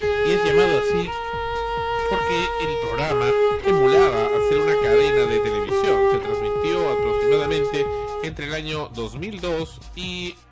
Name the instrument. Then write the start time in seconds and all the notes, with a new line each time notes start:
violin
0.00 G#4
1.06 A#4
3.08 G#4
3.63 G4
4.12 G#4
5.68 G4
6.23 G#4